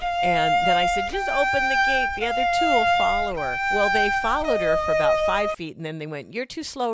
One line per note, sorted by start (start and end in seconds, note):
0.00 1.11 F5
1.12 2.20 G5
2.20 3.31 F5
3.36 4.43 G5
4.43 5.55 D#5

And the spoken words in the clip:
And then i said just open the gate. The other two will follow her. Well they followed her for about five feet and then they went you're too slow